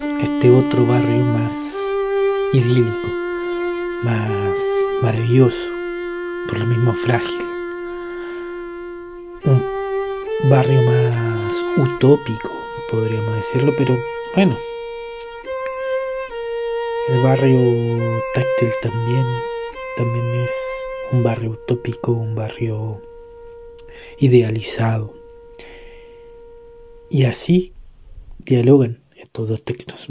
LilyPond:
\new Staff \with { instrumentName = "violin" } { \time 4/4 \tempo 4 = 70 d'2 g'4 f'4~ | f'4 g'4 f'2~ | f'2. g'4 | a'4 f'4 ais'2~ |
ais'2 c''4 ais'4~ | ais'4 c''4 ais'4 c''4~ | c''4 ais'2.~ | ais'1 | }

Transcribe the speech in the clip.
este otro barrio más idílico, más maravilloso, por lo mismo frágil. Un barrio más utópico, podríamos decirlo, pero bueno. El barrio táctil también también es un barrio utópico, un barrio idealizado. Y así dialogan estos dos textos.